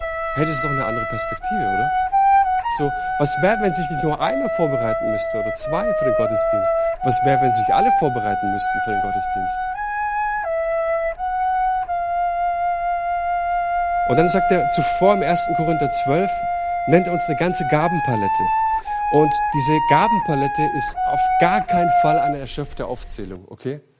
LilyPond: \new Staff \with { instrumentName = "flute" } { \time 4/4 \tempo 4 = 86 e''2 fis''4 g''8 fis''16 ais''16 | fis''2 e''2 | dis''4 e''4 fis''4 g''8 fis''8~ | fis''2 gis''4 e''4 |
fis''4 f''2.~ | f''1~ | f''4 fis''8 gis''8 a''4 gis''4 | ais''4 gis''4 fis''4 f''4 | }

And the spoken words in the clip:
Das ist doch eine andere Perspektive, oder? So, was wäre, wenn sich nicht nur einer vorbereiten müsste oder zwei für den Gottesdienst? Was wäre, wenn sich alle vorbereiten müssten für den Gottesdienst? Und dann sagt er zuvor im 1. Korinther 12, nennt er uns eine ganze Gabenpalette. Und diese Gabenpalette ist auf gar keinen Fall eine erschöpfte Aufzählung, okay?